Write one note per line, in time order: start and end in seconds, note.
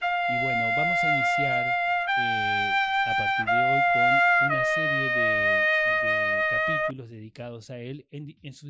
0.01 2.07 F5
2.07 3.45 G5
3.46 4.49 F5
4.49 6.90 D#5